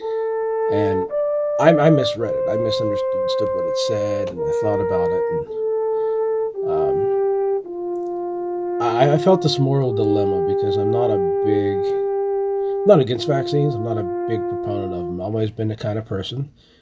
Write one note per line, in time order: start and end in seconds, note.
0.00 1.09 A4
1.09 2.18 D5
2.19 4.36 C5
4.36 5.45 A#4
5.45 6.54 A4
6.54 7.63 G4
7.64 9.81 F4
9.81 13.09 G4
13.09 15.27 F4